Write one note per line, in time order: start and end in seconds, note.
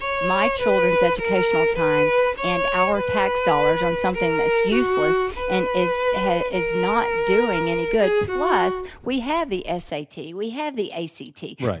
0.00 0.58 C#5
0.58 1.17 B4
1.18 1.75 A#4
1.75 2.34 B4
2.37 2.94 C#5
2.94 4.13 B4
4.14 4.71 A#4
4.71 5.30 F#4
5.35 6.51 B4
6.51 7.99 A#4
8.00 8.27 G#4
8.27 8.87 F#4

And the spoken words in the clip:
my children's educational time and our tax dollars on something that's useless and is ha, is not doing any good. Plus, we have the SAT, we have the ACT, right.